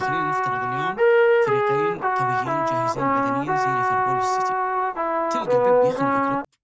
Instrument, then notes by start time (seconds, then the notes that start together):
trombone
0.00 F#4
0.97 A#4
1.47 G#4
2.02 F#4
2.46 E4
2.98 C#4
3.47 F#4
4.95 E4
5.45 B3
5.95 C#4